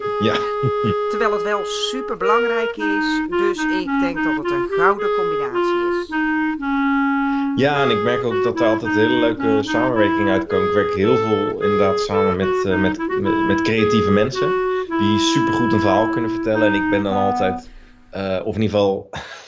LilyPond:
\new Staff \with { instrumentName = "clarinet" } { \time 4/4 \tempo 4 = 109 gis'1 | ais'4 dis'4 f'8 dis'8 cis'8 dis'8 | f'8 g'8 gis'4 f'4 dis'4 | cis'2 gis'4 fis'8 e'8 |
dis'4 cis'8 dis'8 e'4 gis'4 | a'4 gis'4 a'8 fis'8 dis'8 e'16 fis'16 | e'4 gis'4 fis'4 e'4~ | e'2 dis'4 b4 | }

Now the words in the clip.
Ja. Terwijl het wel super belangrijk is. Dus ik denk dat het een gouden combinatie is. Ja, en ik merk ook dat er altijd hele leuke samenwerking uitkomt. Ik werk heel veel inderdaad samen met, uh, met, met, met, creatieve mensen. Die supergoed een verhaal kunnen vertellen. En ik ben dan altijd, uh, of in ieder geval,